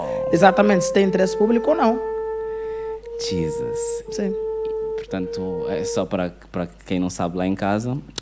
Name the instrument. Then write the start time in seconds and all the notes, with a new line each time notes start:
horn
0.00 C5
0.99 A4
3.02 A#4
4.05 A4
5.08 A#4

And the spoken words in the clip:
Exatamente, se tem interesse público ou não. Jesus. Sim. Portanto, é só para, para quem não sabe lá em casa,